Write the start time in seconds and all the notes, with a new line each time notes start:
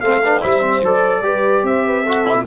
0.00 A3 C4 A4 F5
0.22 D4 B4
0.40 G3 E4 C5 E5
0.60 C4
0.82 F#3 A4 D5
1.22 G3 G4 B4
1.63 C4 C5 E5
1.85 B4
2.03 F#4 A4
2.25 E4